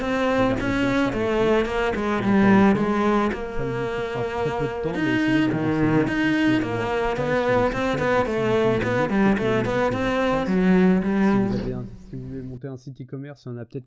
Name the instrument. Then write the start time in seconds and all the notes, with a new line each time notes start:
cello
0.00 C4
0.60 C#4
1.13 A3
1.65 A#3
1.95 G#3
2.23 G3
2.75 G#3
3.32 A#3
4.94 D#4
5.52 D#3
6.07 D#4
6.62 A#3
7.17 B3
7.72 C4
7.98 B3
8.25 A3
8.83 B3
9.09 G3
9.37 A3
9.65 B3
9.92 C4
10.46 F#3
11.02 G3